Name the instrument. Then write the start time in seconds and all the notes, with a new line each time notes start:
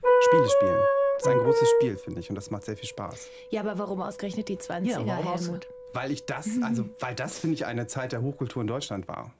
horn
0.03 B4
0.46 C#5
1.22 B4
1.45 A#4
1.92 B4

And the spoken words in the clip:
Spiele spielen ist ein großes Spiel, finde ich, und das macht sehr viel Spaß. Ja, aber warum ausgerechnet die 20er, ja, Helmut? Weil ich das, also weil das finde ich eine Zeit der Hochkultur in Deutschland war.